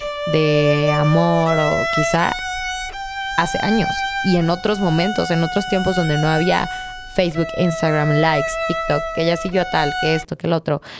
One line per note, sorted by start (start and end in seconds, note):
0.00 1.46 D5
1.46 2.18 E5
2.18 2.91 F#5
2.92 4.39 G5
4.40 7.33 F#5
7.34 9.51 E5
9.51 10.24 F#5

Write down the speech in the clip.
de amor o quizá hace años y en otros momentos, en otros tiempos donde no había Facebook, Instagram, likes, TikTok, que ella siguió a tal, que esto, que el otro,